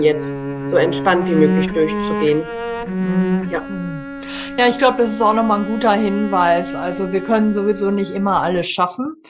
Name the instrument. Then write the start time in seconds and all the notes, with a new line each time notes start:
cello
0.00 C#3
1.10 F#3
1.69 G#3
2.29 A#3
2.86 F#3
3.45 C#4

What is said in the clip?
jetzt so entspannt wie möglich durchzugehen. Mhm. Ja. Ja, ich glaube, das ist auch nochmal ein guter Hinweis. Also wir können sowieso nicht immer alles schaffen.